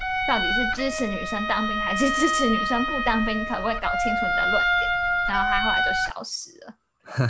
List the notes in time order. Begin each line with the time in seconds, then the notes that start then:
0.00 F#5
0.77 D#5
3.82 F5
5.32 F#5